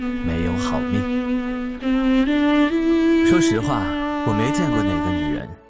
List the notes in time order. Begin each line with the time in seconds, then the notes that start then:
0.00 B3
1.82 C4
2.26 D4
2.69 E4
3.59 D4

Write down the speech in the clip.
没有好命。说实话，我没见过哪个女人